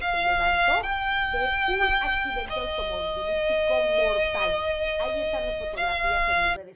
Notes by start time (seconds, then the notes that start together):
0.00 F5
0.82 G5
2.49 D#5
5.76 F5